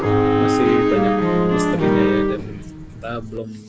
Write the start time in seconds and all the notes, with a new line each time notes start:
0.00 G#2 C4 D#4 G#4
0.63 G#3
0.90 G3 A#3
1.19 F3 G#3
1.50 D4
1.76 D#3 G3 D#4 G4